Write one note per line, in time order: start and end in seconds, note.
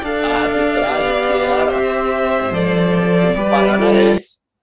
0.00 0.86 D4
0.00 0.86 A4
0.00 1.67 D5
0.00 1.71 F5
0.86 1.70 B3
0.86 2.52 G4
1.67 2.51 C4
1.67 3.34 C5
1.67 2.53 E5
2.51 3.34 F3
2.51 3.35 A4
2.51 4.18 D5
3.34 4.18 G3
3.34 3.77 G4
3.34 3.78 B4
3.78 4.18 F4
3.78 4.18 A4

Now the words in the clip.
à arbitragem, que era é, um trio paranaense,